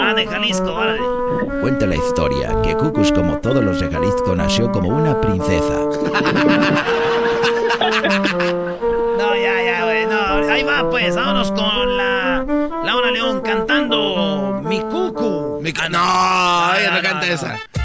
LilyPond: \new Staff \with { instrumentName = "bassoon" } { \time 4/4 \tempo 4 = 123 a8 gis8 fis8 a8 b4 cis'4 | b4 a4 d'4 cis'4 | b4 g4 a4 d4~ | d4 d'4 ais2 |
a8 g8 f4 ais2 | a4 d4 e8 f8 g4 | b4 c'8 d'8 e'8 b8 c'8 a8 | d'8 d8 g4 a4 d4 | }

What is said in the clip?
Ah, de Jalisco, órale. Cuenta la historia que Cucus, como todos los de Jalisco, nació como una princesa. No, ya, ya, güey. No, ahí va, pues. Vámonos con la Laura León cantando Mi Cucu. Mi cu- Ah, no, ella no canta esa.